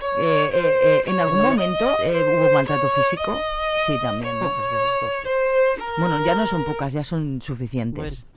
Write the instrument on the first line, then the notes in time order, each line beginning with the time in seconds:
violin
0.00 C#5
0.52 C5
1.06 C#5
1.57 D#5
2.12 C5
2.66 C#5
3.16 D#5
4.23 C#5
5.24 C5
5.79 A#4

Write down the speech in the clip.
Eh, eh, eh, ¿En algún no me- momento eh, hubo maltrato físico? Sí, también. ¿no? Pocas veces, dos veces. Bueno, ya no son pocas, ya son suficientes.